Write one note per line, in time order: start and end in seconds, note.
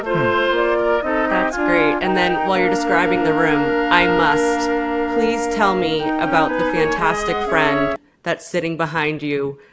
0.00 0.50 A3
0.00 1.01 F4
0.00 0.54 C5
0.00 0.77 C5
0.50 1.00 A#3
0.50 1.01 D5
0.77 1.02 A#4
1.01 1.52 C4
1.01 1.50 D#4
1.01 1.28 A4
1.01 1.50 D#5
1.28 1.51 G4
1.50 2.00 F4
1.50 2.02 F4
1.50 1.99 G#5
1.56 2.02 D4
2.02 2.52 D#4
2.02 2.51 D#4
2.02 6.46 A#4
2.02 2.51 G5
2.51 6.00 A#3
2.51 5.98 D4
2.51 5.98 F5
5.98 6.96 D#4
5.98 6.24 D#4
5.98 6.47 G5
6.24 6.47 C#4
6.46 6.71 B3
6.46 6.71 B4
6.46 7.22 G#5
6.73 6.96 A#3
6.73 6.99 C#5
6.96 7.45 G#3
6.96 7.96 G#4
6.96 7.47 D#5
7.25 7.46 F#5
7.45 7.94 C#4
7.45 7.96 C#5
7.45 7.96 E5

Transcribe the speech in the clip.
Hmm. That's great. And then while you're describing the room, I must please tell me about the fantastic friend that's sitting behind you